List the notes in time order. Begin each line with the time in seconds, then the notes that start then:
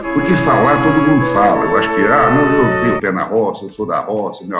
0.00 C#3 E4 G#4 C#5
0.77 C#4
1.18 B3
1.53 A3 A4
2.25 G#3 F#4 D#5
2.65 F#3